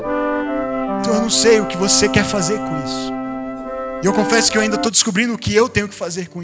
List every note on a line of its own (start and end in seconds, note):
0.00 0.44 B3
0.00 0.66 D4
0.00 4.87 G4
0.00 0.43 D5
0.45 0.87 C4
0.45 0.86 E5
0.66 1.08 C4
0.86 1.28 G3
0.86 1.29 D5
1.08 1.24 B3
1.24 3.62 C3
1.24 4.00 C4
1.30 4.07 E5
3.63 4.04 C4
4.04 4.47 B3
4.04 4.48 D4
4.04 4.46 G5
4.46 4.87 C4
4.46 4.68 C4
4.46 4.67 E5
4.68 4.87 D4
4.68 4.87 F5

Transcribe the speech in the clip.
Então eu não sei o que você quer fazer com isso. E eu confesso que eu ainda estou descobrindo o que eu tenho que fazer com